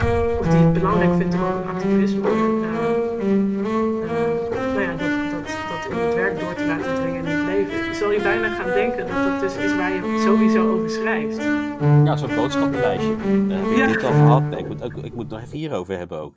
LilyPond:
\new Staff \with { instrumentName = "double bass" } { \time 4/4 \tempo 4 = 132 ais4 e4 f4 fis4 | g4 a4 ais4 g4 | a4 ais4 c'4 d'4 | dis'4 ais4 dis'8 d'8 c'4 |
d'4 e'4 f'4 b4 | cis'4 d'4 a2~ | a4 d'4 d4 d'8 cis'8 | b8 a8 g4 a4 d4 | }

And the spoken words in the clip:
of die het belangrijk vindt om ook een activisme, uh, uh, nou ja, dat, dat, dat in het werk door te laten dringen in het leven, zal je bijna gaan denken dat dat dus is waar je sowieso over schrijft. Ja, zo'n boodschappenlijstje. Uh, heb ik dit al gehad? Nee, ik moet, ook, ik moet nog even hierover hebben ook.